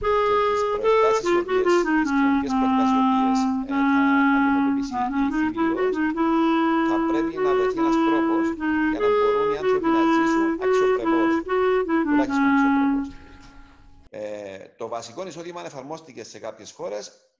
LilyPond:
\new Staff \with { instrumentName = "clarinet" } { \time 4/4 \tempo 4 = 147 gis'2 a'4 f'8 fis'8 | f'8 dis'8 cis'4 c'2~ | c'4 cis'2. | b8 cis'8 dis'8 e'8 fis'8 dis'8 e'4~ |
e'2 fis'4 e'4~ | e'4 dis'4 gis'4. fis'8 | e'2 fis'4 e'4 | fis'4 e'8 d'8 cis'2 | }